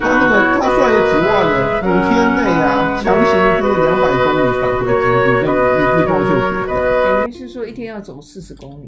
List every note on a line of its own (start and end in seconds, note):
0.00 0.62 B2
0.00 0.30 D#4
0.00 0.58 F#4
0.00 0.30 B4
0.31 0.60 E4
0.31 0.61 C#5
0.60 0.90 B3
0.60 1.21 F#4
0.60 1.83 B4
0.60 1.21 D#5
0.90 1.20 A#3
1.21 1.80 G#3
1.21 1.83 G#4
1.21 1.81 E5
1.80 2.41 F#3
1.80 3.02 C#4
1.80 2.43 A#4
1.80 3.03 F#5
2.43 3.03 G#3
2.43 3.03 B4
3.02 3.60 A#3
3.02 7.26 F#4
3.02 3.63 C#5
3.02 3.61 E5
3.60 4.81 B3
3.60 4.85 B4
3.60 4.82 D#5
4.85 5.46 A#3
4.85 5.45 C#5
4.85 5.46 C#5
5.45 6.06 B3
5.45 6.06 B4
5.45 6.06 D#5
6.06 6.67 F#3
6.06 6.67 A#4
6.06 6.66 C#5
6.67 7.26 B3
6.67 7.26 B4
6.67 7.26 D#5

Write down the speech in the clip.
他那个他率了几万人，五天内啊，强行军了两百公里返回京都，跟明治光秀决战。等于是说一天要走四十公里。